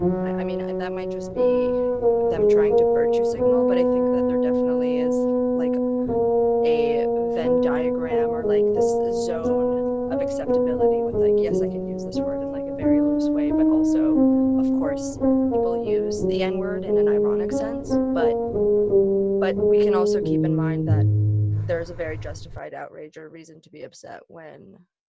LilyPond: \new Staff \with { instrumentName = "tuba" } { \time 4/4 \tempo 4 = 89 fis2 b4 ais8 gis8 | ais4 b2.~ | b4 ais2 b4 | ais8 gis8 ais4 b4 cis'8 b8 |
ais8 gis8 fis4 cis'4 d'4 | dis'4 c'4 cis'8 c'8 ais8 gis8 | fis4 gis4 cis'8 c'8 ais8 gis8 | g4 gis4 dis4 gis,4 | }